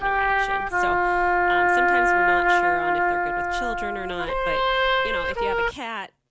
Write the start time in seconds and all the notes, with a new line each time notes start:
0.00 G4
0.70 F4
4.27 C5
5.35 A#4